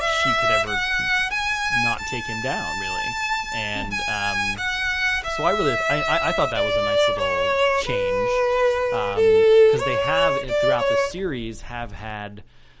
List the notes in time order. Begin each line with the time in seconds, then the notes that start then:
0.00 E5
0.66 F#5
1.30 G#5
1.98 A5
3.90 G#5
4.57 F#5
5.24 E5
6.55 D5
7.18 C#5
7.85 B4
9.15 A4
9.79 C#5
10.48 D5
10.78 C#5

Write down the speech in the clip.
she could ever not take him down really and um, so i really I, I, I thought that was a nice little change because they have uh, throughout the series have had